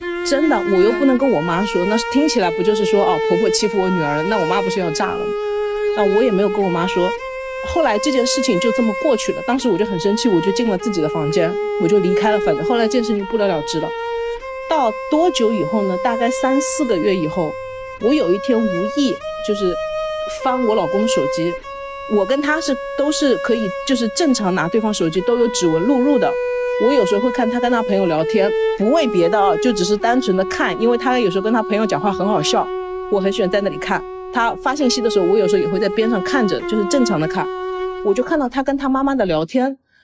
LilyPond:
\new Staff \with { instrumentName = "violin" } { \time 4/4 \tempo 4 = 50 f'4 ais'4 a'4 ais'4 | gis'4. ais'8 c''2 | ais'4 gis'2 ais'4 | c''2. cis''4 |
dis''4 c''4 cis''2~ | cis''4 b'2~ b'8 a'8 | gis'4 fis'2.~ | fis'4 gis'4 fis'8 f'8 fis'4 | }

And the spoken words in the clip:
真的，我又不能跟我妈说，那听起来不就是说哦，婆婆欺负我女儿了，那我妈不是要炸了吗？那我也没有跟我妈说。后来这件事情就这么过去了，当时我就很生气，我就进了自己的房间，我就离开了。反正后来这件事情就不了了之了。到多久以后呢？大概三四个月以后，我有一天无意就是翻我老公的手机，我跟他是都是可以就是正常拿对方手机都有指纹录入的。我有时候会看他跟他朋友聊天，不为别的啊，就只是单纯的看，因为他有时候跟他朋友讲话很好笑，我很喜欢在那里看。他发信息的时候，我有时候也会在边上看着，就是正常的看。我就看到他跟他妈妈的聊天，